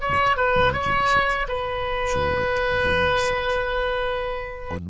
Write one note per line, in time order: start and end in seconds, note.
0.00 0.36 C#5
0.36 0.73 B4
0.73 1.47 C#5
1.48 4.79 B4